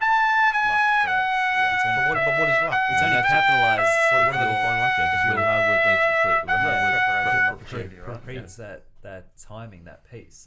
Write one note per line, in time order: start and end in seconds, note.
0.00 0.53 A5
0.53 1.07 G#5
1.07 2.14 F#5
2.14 2.68 E5
2.71 3.23 F#5
3.23 3.77 G5
3.77 4.31 E5
4.32 5.36 F#5
5.36 6.44 E5
6.47 7.55 F#5